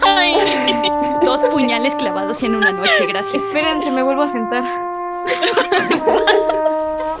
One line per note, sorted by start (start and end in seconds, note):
0.00 2.40 D4
2.41 3.59 G4
3.59 5.98 F4
5.98 7.18 D#4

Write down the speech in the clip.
Dos puñales clavados en una noche, gracias. Espérense, me vuelvo a sentar.